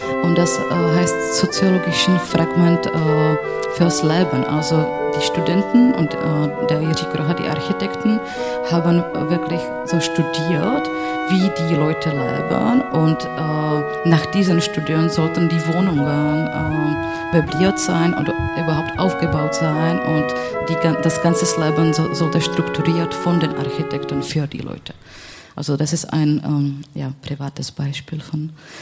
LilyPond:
<<
  \new Staff \with { instrumentName = "trumpet" } { \time 4/4 \tempo 4 = 79 e''4 c''4 d''4 e''4~ | e''4 fis''2 e''4~ | e''4 fis''2.~ | fis''4 gis''4 fis''4 e''4~ |
e''4 dis''2. | e''4 fis''4 gis''4 fis''4 | gis''4 fis''8 e''8 dis''4 e''8 dis''8 | cis''4. b'8 a'4 gis'4 | }
  \new Staff \with { instrumentName = "horn" } { \time 4/4 g'4 e'4 d'4 g'4 | c''8 b'8 a'4 b'4. ais'8 | b'4 ais'2 b'4~ | b'2. cis''4~ |
cis''4 b'2.~ | b'1~ | b'4 cis''4 b'2~ | b'8 a'8 gis'4. fis'4 f'8 | }
  \new Staff \with { instrumentName = "trombone" } { \time 4/4 c'2 g'8 f'8 e'4 | a'8 g'8 fis'8 e'8 d'2 | cis'8 b8 cis'2 dis'8 e'8 | fis'8 dis'8 e'4 fis'4 gis'4 |
fis'2. gis'4~ | gis'4 dis'4 e'4 fis'4 | e'4 cis'4 fis'4 e'4~ | e'8 fis'8 cis'2. | }
  \new Staff \with { instrumentName = "tuba" } { \time 4/4 c'8 b8 a4 b4 c'8 b8 | a4 d'8 cis'8 b8 a8 g4~ | g4 fis2 b8 cis'8 | dis'8 b8 e'4 dis'4 cis'4 |
ais4 b4 a4 gis4 | e4 b4 e'4 dis'4 | e'4 ais4 b4 gis4 | a4 f4 fis4 cis4 | }
>>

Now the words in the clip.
Und das äh, heißt soziologischen Fragment äh, fürs Leben. Also die Studenten und äh, der Jiří Kroha, die Architekten, haben wirklich so studiert, wie die Leute leben und äh, nach diesen Studien sollten die Wohnungen äh, möbliert sein oder überhaupt aufgebaut sein und die, das ganze Leben so, sollte strukturiert von den Architekten für die Leute. Also das ist ein ähm, ja, privates Beispiel von,